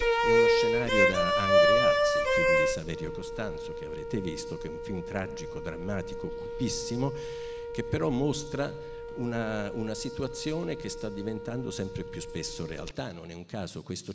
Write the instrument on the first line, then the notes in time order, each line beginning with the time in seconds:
violin
0.00 A#4
0.87 C5
1.14 D5
2.25 C5
2.80 A#4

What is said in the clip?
È uno scenario da Angry Arts, il film di Saverio Costanzo che avrete visto, che è un film tragico, drammatico, cupissimo, che però mostra una, una, situazione che sta diventando sempre più spesso realtà, non è un caso, questo